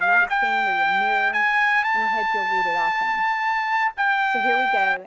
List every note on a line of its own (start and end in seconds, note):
0.00 0.26 F5
0.29 1.33 G5
1.33 1.84 G#5
1.84 3.92 A5
3.97 4.97 G5